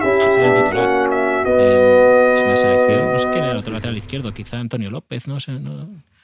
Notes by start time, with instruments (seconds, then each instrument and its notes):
0.00 tuba C#4, trombone E4, horn G4, trumpet E5
0.38 tuba B3, trombone D4
0.70 tuba A#3, trombone C#4, horn F#4, trumpet F#5
1.10 trumpet E5
1.44 trombone B3, tuba B3, trumpet D#5